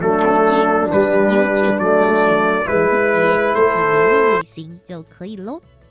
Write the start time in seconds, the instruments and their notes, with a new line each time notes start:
0.00 tuba F#3, trombone A3, horn D4, trumpet A4
0.91 trombone G3, tuba G3, trumpet B4
1.78 tuba F#3, trombone A3, trumpet D5
2.65 tuba G#3, trombone E4, trumpet B4, horn B4
3.53 tuba A3, horn A4, trumpet C5